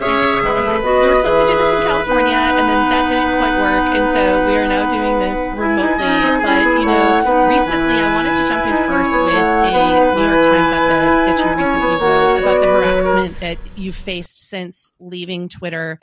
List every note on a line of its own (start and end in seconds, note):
0.00 0.40 C#4
0.00 0.81 G#4
0.00 0.42 C#5
0.00 0.82 E5
0.42 0.63 G#3
0.42 5.97 B4
0.65 0.82 A3
0.82 1.23 B3
0.82 1.21 F#4
0.82 1.22 D#5
1.21 2.05 E3
1.21 2.04 G#4
1.21 2.05 E5
2.05 5.56 B3
2.05 5.57 D#4
2.05 5.56 F#5
5.56 5.99 E4
5.56 5.79 E4
5.56 6.81 G#5
5.80 5.99 D#4
5.97 6.20 C#4
5.97 6.38 D#5
6.03 6.42 D#4
6.21 6.41 C4
6.38 6.62 C#4
6.38 7.25 E4
6.38 6.80 G#4
6.62 6.82 B3
6.81 7.24 A3
6.81 7.22 C#5
6.81 7.65 F#5
7.24 7.65 B3
7.24 7.65 D#4
7.24 8.90 B4
7.65 8.47 E3
7.65 9.72 E4
7.65 9.30 G#5
8.47 8.68 E4
8.69 8.88 D#4
8.88 9.09 C#4
8.88 9.72 C#5
9.11 9.31 B3
9.31 9.71 A3
9.31 10.14 F#5
9.71 10.12 B3
9.71 10.14 D#4
9.71 11.57 B4
10.14 10.96 E3
10.14 12.00 E4
10.14 11.99 G#5
10.98 11.35 E4
11.35 11.56 D#4
11.57 11.79 C#4
11.57 12.60 C#5
11.79 11.98 B3
11.98 12.39 A#3
11.98 13.26 F#4
11.98 12.40 F#5
12.40 12.82 B3
12.40 12.81 D5
12.61 13.02 B4
12.81 13.25 F#3
12.81 13.22 C#5
13.04 13.25 A#4